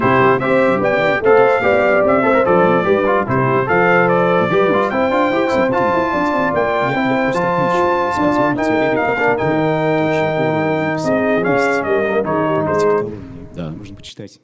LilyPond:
<<
  \new Staff \with { instrumentName = "trumpet" } { \time 4/4 \tempo 4 = 147 c''4 e''4 g''4 f''4~ | f''4 e''4 d''2 | c''4 f''4 d''2 | g''2 a''2 |
g''2 a''2~ | a''4 g''4 f''4 g''4~ | g''2. dis''4 | f''4 dis''4 cis''4 c''4 | }
  \new Staff \with { instrumentName = "horn" } { \time 4/4 g'4 c''4 d''4 c''4 | d''4. c''4. b'4 | g'4 c''2 b'4 | c''2. d''4~ |
d''4 c''2. | d''4 ais'2.~ | ais'2. gis'4~ | gis'4 ais'4 gis'8 g'8 gis'4 | }
  \new Staff \with { instrumentName = "trombone" } { \time 4/4 e'4 g'2 a'4 | g'4. a'16 ais'16 a'4 g'8 f'8 | e'4 a'2 g'8 f'8 | e'8 f'8 g'8 e'8 f'2~ |
f'4 e'4 f'2~ | f'4 dis'4. d'8 dis'4~ | dis'1 | cis'4. ais8 dis'2 | }
  \new Staff \with { instrumentName = "tuba" } { \time 4/4 c4 c'4 b4 a4 | b4 c'4 f4 g4 | c4 f2 g4 | c'8 d'8 e'8 c'8 f'8 e'8 d'8 c'8 |
ais4 c'4 f4 f'4 | d'4 dis'4 ais4 dis4~ | dis2. c'4 | cis'4 g4 dis4 gis4 | }
>>